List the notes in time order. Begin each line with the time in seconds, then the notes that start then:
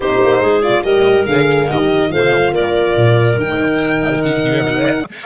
0.00 C4 D#4 G4 C5
0.22 A#3
0.39 G#3 G#4
0.61 F4 D5
0.83 G3 G4 A#4 D#5
1.26 D3 G#4 F5
1.70 D#3 G4 D#5
2.08 A3 F4 C5 F5
2.52 A#3 A#4 D5
2.96 A#2
3.37 D#3 D#4 G5
4.22 F#5
4.66 D#4